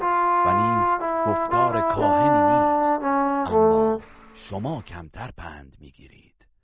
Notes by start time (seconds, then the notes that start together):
0.00 F4
1.00 E4
1.50 F4
1.71 E4
1.99 D4
3.00 C#4
3.49 A3